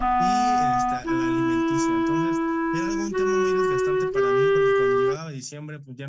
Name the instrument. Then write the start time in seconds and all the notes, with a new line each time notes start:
clarinet
0.00 B3
1.04 E4
3.10 F#4
4.12 G4